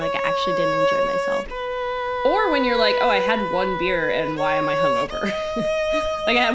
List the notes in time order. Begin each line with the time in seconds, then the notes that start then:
0.00 C#5
1.50 B4
4.36 C#5
5.09 D#5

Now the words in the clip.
like, I actually didn't enjoy myself. Or when you're like, oh, I had one beer and why am I hungover? like I had